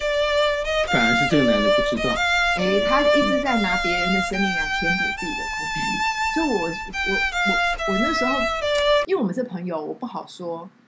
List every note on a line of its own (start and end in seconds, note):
0.00 0.64 D5
0.64 0.86 D#5
0.87 1.30 F5
1.30 1.95 D5
1.96 2.16 D#5
2.16 2.58 F5
2.58 3.44 D5
3.46 4.32 F5
4.32 5.17 G5
5.17 6.89 A5
6.93 7.31 G5
7.31 7.75 F5
7.78 8.61 E5
8.61 9.05 D5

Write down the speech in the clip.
反而是这个男的不知道，哎，嗯他一直在拿别人的生命来填补自己的空虚，所以我我我我那时候，因为我们是朋友，我不好说